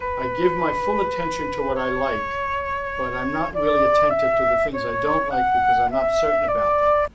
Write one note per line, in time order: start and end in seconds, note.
0.00 1.75 B4
1.75 3.52 C#5
3.54 4.10 D5
4.10 4.68 E5
4.72 5.30 C#5
5.30 5.89 F#5
5.90 6.47 E5
6.47 7.06 D5